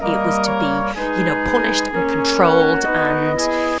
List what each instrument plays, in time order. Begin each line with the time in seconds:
0.00 bassoon G3, clarinet A#3, oboe A#4, flute D#5
0.46 flute C#5
0.94 bassoon G#3, clarinet D#4, oboe G#4, flute B4
1.91 bassoon A#3, clarinet C#4, flute C#5
2.39 oboe F#4
2.83 bassoon B3, clarinet D#4, flute D#5
3.33 clarinet E4, oboe G#4